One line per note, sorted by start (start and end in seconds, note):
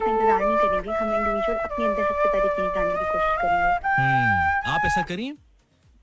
0.00 0.39 A4
0.39 0.81 D5
0.86 1.69 E5
1.69 2.94 D5
2.94 3.37 D#5
3.37 3.79 F5
3.82 4.61 G5
4.61 5.03 G#5